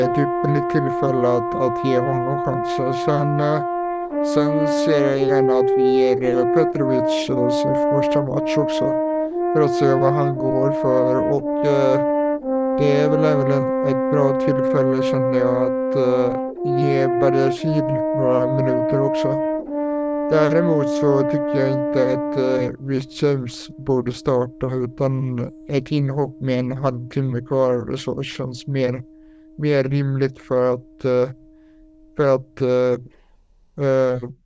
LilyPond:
\new Staff \with { instrumentName = "horn" } { \time 4/4 \tempo 4 = 58 f'1 | d'4 g'4 f'8 dis'8 d'4 | dis'4 f'4 dis'4 d'4 | c'1 |
f'4 dis'2 d'4~ | d'2 dis'2~ | dis'1~ | dis'1 | }